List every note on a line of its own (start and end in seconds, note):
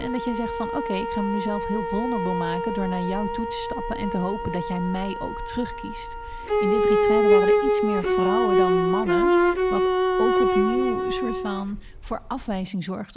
0.00 6.47 A#4
6.48 8.03 G#4
8.04 9.06 F#4
9.06 9.55 F4
9.55 11.62 F#4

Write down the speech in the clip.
En dat je zegt van oké, ik ga me nu zelf heel vulnerable maken door naar jou toe te stappen en te hopen dat jij mij ook terugkiest. In dit retreat waren er iets meer vrouwen dan mannen, wat ook opnieuw een soort van voor afwijzing zorgt.